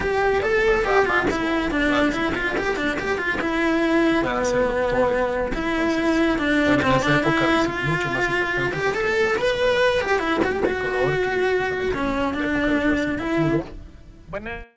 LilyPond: \new Staff \with { instrumentName = "cello" } { \time 4/4 \tempo 4 = 141 g'4 a'4 g'8 f'8 e'4 | d'4 e'8 f'8 g'8 d'8 g'8 f'8 | e'2 b2~ | b4 e'2 d'4 |
c'8 d'8 e'4 f'2~ | f'8 g'8 a'4 b'4. g'8 | e'8 fis'16 g'16 fis'2. | cis'4 d'2 e'4 | }